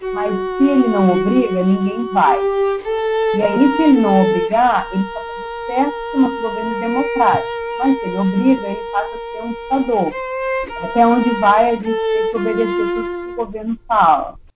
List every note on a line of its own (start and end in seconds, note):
0.00 2.24 F#4
2.24 2.80 G4
2.84 3.39 A4
3.39 3.94 A#4
3.94 4.50 A4
4.52 10.10 A#4
10.10 10.66 C5
10.68 11.80 A#4
11.84 12.35 A4
12.35 13.47 F4